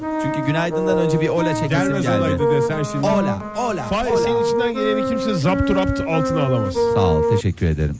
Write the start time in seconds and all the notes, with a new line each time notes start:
0.00 D#4
0.69 D#3
1.35 D#4
1.69 C#4
2.04 C4
2.37 A#3
2.69 G#3
3.03 G3
3.38 G#3
4.08 A#3
4.73 C4
5.42 C#4
6.10 C4
6.74 A#3